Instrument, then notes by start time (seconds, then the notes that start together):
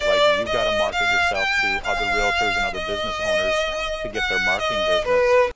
violin
0.00 D5
0.45 D#5
0.92 F5
1.34 G5
1.84 F5
2.73 D#5
4.14 F#5
4.58 D#5
5.04 B4